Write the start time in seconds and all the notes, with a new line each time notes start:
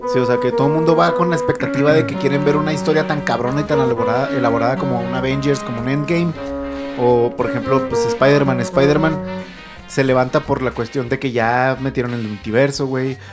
0.00 B3
0.50 A#3
1.04 B3
1.60 C#4
2.12 F#3
3.41 G#3
3.70 A#3
3.95 B3
4.23 C#4
4.74 F#3
5.29 G#3
6.33 C#3
7.41 C#4
7.63 C4
7.90 A#3
8.20 G#3
8.44 F#3
8.72 F3
8.94 F#3